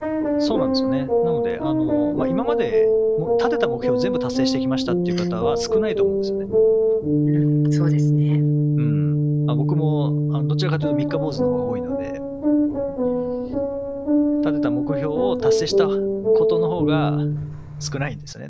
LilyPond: \new Staff \with { instrumentName = "tuba" } { \time 4/4 \tempo 4 = 111 dis'8 d'8 c'4 ais4 dis'8 d'8 | c'8 ais8 a4 ais4 b4 | c'4 f4 ais8 a8 g4 | a4 d2.~ |
d1 | d'8 cis'8 b4 cis'4 d'8 cis'8 | b4 cis'4 d'4. cis'8 | b8 a8 g4 a4 d4 | }